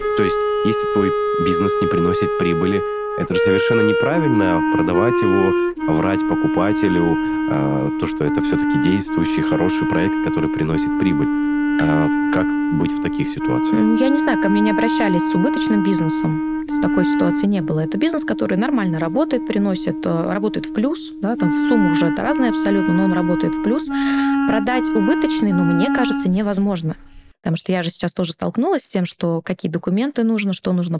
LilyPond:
\new Staff \with { instrumentName = "clarinet" } { \time 4/4 \tempo 4 = 73 gis'1 | ais'4 dis'4 f'4 dis'4~ | dis'2 d'4 dis'4~ | dis'4 d'2.~ |
d'16 dis'2.~ dis'8.~ | dis'16 d'4 dis'2~ dis'8.~ | dis'2 d'4 dis'4~ | dis'4 cis'4 dis'4 cis'4 | }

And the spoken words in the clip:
То есть, если твой бизнес не приносит прибыли, это же совершенно неправильно продавать его врать покупателю, а, то, что это все-таки действующий, хороший проект, который приносит прибыль. А как быть в таких ситуациях? Я не знаю, ко мне не обращались с убыточным бизнесом. То есть такой ситуации не было. Это бизнес, который нормально работает, приносит, э, работает в плюс, да, там в сумму уже это разное абсолютно, но он работает в плюс. Продать убыточный, ну, мне кажется, невозможно. Потому что я же сейчас тоже столкнулась с тем, что какие документы нужно, что нужно